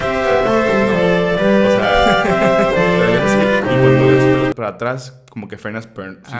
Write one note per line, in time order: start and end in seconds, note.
0.00 0.23 C4
0.00 0.43 G4
0.00 1.35 C5
0.00 0.90 E5
0.23 0.45 B3
0.45 0.67 A3
0.45 1.37 A4
0.69 0.91 G3
0.91 1.36 F3
0.91 1.81 D5
1.37 1.83 G3
1.37 2.74 G4
1.37 1.82 B4
1.81 2.26 B3
1.81 2.25 D5
1.81 2.26 F5
2.25 2.72 C4
2.25 3.16 C5
2.25 2.73 E5
2.73 3.17 F3
2.73 3.18 A4
2.73 3.64 D5
3.17 3.63 G3
3.17 3.41 G4
3.17 3.64 B4
3.43 3.62 F4
3.62 4.52 C3
3.62 4.52 D#4
3.62 4.52 G4
3.62 4.52 C5